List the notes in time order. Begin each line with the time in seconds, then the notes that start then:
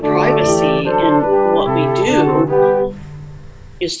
0.00 D3 A3 F#4 D5
0.42 E3 G4
0.83 F#3 D4 A4 C5
1.21 G3 G4 B4
1.64 C3 E4 A4
2.08 D3 D4 F#4
2.26 C4
2.48 G3 B3 G4